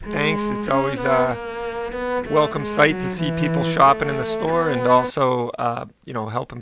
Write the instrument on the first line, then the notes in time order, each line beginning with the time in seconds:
cello
0.05 G#3
0.66 C#4
0.97 B3
1.28 A#3
1.92 B3
2.25 A3
2.54 G#3
2.89 F#3
3.17 E3
3.84 A3
4.50 B3